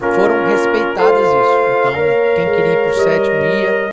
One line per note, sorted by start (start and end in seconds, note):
0.00 0.97 A#3
0.00 0.99 C#4
0.00 0.97 F4
0.00 0.98 A#4
0.97 1.95 A3
0.97 1.93 F4
0.97 1.95 C5
0.97 2.94 F5
1.93 2.44 A#3
1.93 3.90 A#4
1.93 3.91 C#5
2.44 2.94 G#3
2.94 3.91 G3
2.94 3.91 D#5